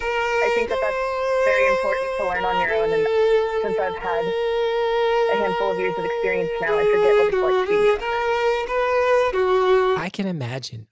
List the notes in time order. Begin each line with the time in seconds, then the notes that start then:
0.00 A#4
0.68 C5
2.34 A#4
2.68 A4
3.99 A#4
6.66 G#4
7.32 F#4
7.65 G#4
7.99 A#4
8.67 B4
9.32 F#4